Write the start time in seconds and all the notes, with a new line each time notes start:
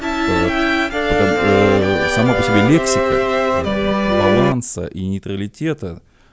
0.00 C#4 E4 E5 A5
0.47 G5
0.90 D4 A4 D5 F5
1.35 C4
1.81 B3 G4 G5
2.25 F5
2.72 C4 C5 E5
3.63 G3 B4 D5
4.09 F4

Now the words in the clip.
Э, потому, э, сама по себе лексика э, баланса и нейтралитета